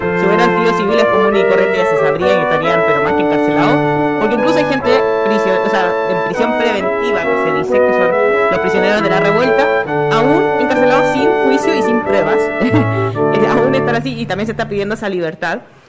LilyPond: <<
  \new Staff \with { instrumentName = "trumpet" } { \time 4/4 \tempo 4 = 137 c''2 d''4 e''4~ | e''4 d''4 e''4 fis''4~ | fis''2 gis''4 a''4~ | a''2~ a''8 fis''4 e''8~ |
e''4. dis''4 e''4 fis''8~ | fis''8 e''4 g''4 fis''4.~ | fis''8 g''4 fis''4 e''8 d''8 e''8~ | e''2 d''2 | }
  \new Staff \with { instrumentName = "horn" } { \time 4/4 a'2 d''2 | cis''4 b'4 a'2~ | a'2 b'4 cis''4~ | cis''2~ cis''8 b'8 a'8 gis'8~ |
gis'8 fis'2 gis'4 a'8~ | a'8 gis'4 cis''4 a'4.~ | a'8 b'4 fis'8 g'8 a'4 b'8 | a'4. g'8 fis'2 | }
  \new Staff \with { instrumentName = "trombone" } { \time 4/4 f'2. ais'4 | a'8 g'8 fis'4 e'4 d'4~ | d'2. e'4~ | e'2~ e'8 dis'4 e'8~ |
e'8 cis'4 b4. e'4 | dis'8 e'2 d'4.~ | d'1~ | d'4 cis'4 a2 | }
  \new Staff \with { instrumentName = "tuba" } { \time 4/4 f2 ais8 a8 g4 | a4 b4 cis'4 d'4 | d4 d'8 cis'8 b4 a4~ | a2~ a8 b4 cis'8~ |
cis'8 ais4 b4 gis8 cis'8 a8 | b8 e4 a4 d4 d'8 | cis'8 b4 a4 g8 fis8 g8 | a4 a,4 d2 | }
>>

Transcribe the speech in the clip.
Si hubieran sido civiles comunes y corrientes ya se sabrían y estarían, pero más que encarcelados. Porque incluso hay gente prisión, o en prisión preventiva, que se dice, que son los prisioneros de la revuelta, aún encarcelados sin juicio y sin pruebas. Eh, aún están así y también se está pidiendo esa libertad.